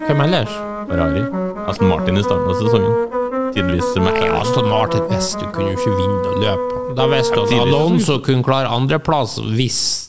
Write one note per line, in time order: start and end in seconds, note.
0.00 0.41 D#4
0.44 0.86 G#3
0.86 1.31 C#4
1.32 1.54 F#3
1.54 1.76 G#3
1.77 1.96 A#3
1.96 2.18 F#3
2.21 2.62 B3
2.62 3.07 A#3
3.11 3.30 B3
3.30 3.52 C4
3.54 3.76 C#4
3.78 3.95 B3
3.95 4.39 A3
4.41 4.85 B3
4.85 5.07 E3
5.07 5.29 F#3
5.31 5.53 G#3
5.53 5.72 E3
5.72 6.94 B3
6.97 7.84 A#3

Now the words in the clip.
Hvem ellers? Ferrari. Aston Martin i starten av sesongen. Tidvis Nei, McLaren. Aston Martin visste du kunne jo ikke vinne og løpe. Da visste du at Alonso kunne klare andreplass hvis